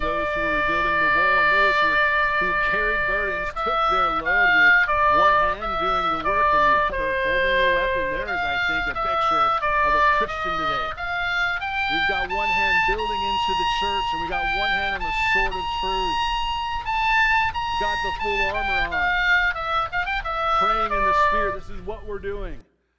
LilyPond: \new Staff \with { instrumentName = "oboe" } { \time 4/4 \tempo 4 = 89 d''1~ | d''4~ d''16 e''4 f''4 d''8.~ | d''16 e''4 d''4 c''4.~ c''16~ | c''16 f''4 e''4 d''4 dis''8.~ |
dis''16 f''4 g''4 a''4 ais''8.~ | ais''4~ ais''16 g''4 a''8. ais''4~ | ais''4 a''4 ais''4 a''8 g''8 | f''4 e''8 f''16 g''16 e''4 d''4 | }